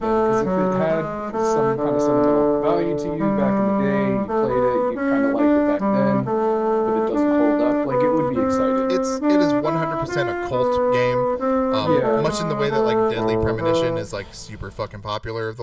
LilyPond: \new Staff \with { instrumentName = "bassoon" } { \time 4/4 \tempo 4 = 137 a4 fis4 gis4 a4 | d2.~ d16 g8.~ | g4.~ g16 a8 b4 cis'8.~ | cis'16 d'4 g4 a4.~ a16~ |
a16 d'4.~ d'16 b4 c'4~ | c'4 d'4 e'4 f'4 | b2 c'4 b8 a8 | gis4 a4 a,4 e4 | }